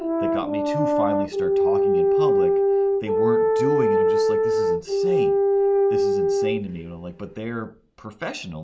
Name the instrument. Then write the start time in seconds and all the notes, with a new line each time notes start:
horn
0.00 E4
0.42 D4
1.32 G4
3.05 A4
4.87 G4